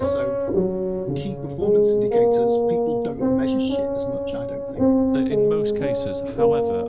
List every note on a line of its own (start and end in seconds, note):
0.00 0.52 C#4
0.54 1.07 F#3
1.07 1.60 C#3
1.60 2.10 G#3
2.10 3.17 A#3
3.20 3.69 C4
3.69 4.75 C#4
4.78 5.30 C4
5.30 5.80 G#3
5.80 6.33 C#4
6.38 6.88 A#3